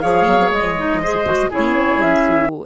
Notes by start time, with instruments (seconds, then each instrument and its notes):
0.00 bassoon F3, clarinet G#4, oboe C#5, flute F5
0.26 bassoon F#3
0.51 bassoon G#3, flute D#5
0.76 clarinet D#4
1.01 clarinet G#4, oboe C5
1.25 clarinet F#4
1.50 bassoon C#3, clarinet E4, oboe G#4, flute C#5
1.99 bassoon C#4, flute E5